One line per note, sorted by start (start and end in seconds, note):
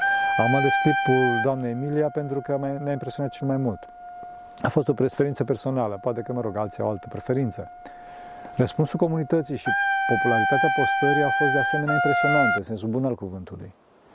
0.00 1.47 G5
1.47 9.62 F5
9.64 11.86 G5
11.86 12.58 F5